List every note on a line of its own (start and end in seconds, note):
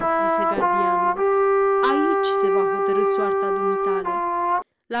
0.00 0.57 E4
0.60 1.16 F4
1.16 4.04 G4
4.04 4.62 F4